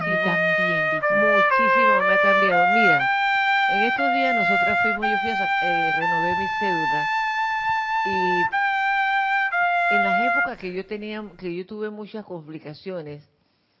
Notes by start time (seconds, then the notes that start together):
0.00 D#5
1.01 D5
1.50 C5
2.00 D5
2.50 F5
2.99 G5
3.97 F5
5.01 G5
6.00 A5
8.51 G5
9.51 F5